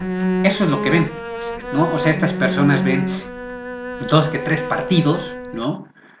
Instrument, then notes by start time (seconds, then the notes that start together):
cello
0.00 F#3
0.53 G#3
1.06 A#3
1.61 B3
2.14 F#3
3.19 B3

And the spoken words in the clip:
eso es lo que ven, ¿no? O sea, estas personas ven dos que tres partidos, ¿no?